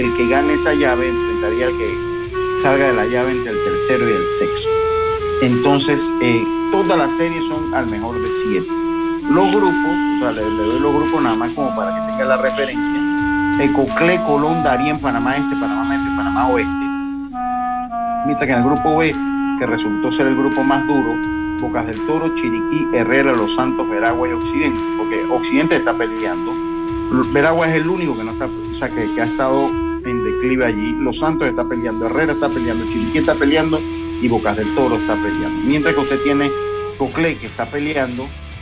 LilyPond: \new Staff \with { instrumentName = "clarinet" } { \time 4/4 \tempo 4 = 52 f'2 fis'4 gis'4 | a'8 gis'16 fis'16 e'2 fis'8 e'8 | d'4 e'4 a4 d'4 | a8 b8 cis'2 b8 ais8 |
b8 cis'8 dis'2 e'4~ | e'1~ | e'4 dis'8 e'8 fis'8 dis'8 e'4~ | e'2 dis'4 gis'4 | }